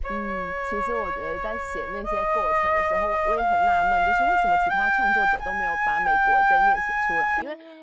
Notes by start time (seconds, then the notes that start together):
0.03 C#5
2.03 D#5
3.37 F5
4.69 G5
5.39 G#5
6.06 G5
6.74 G#5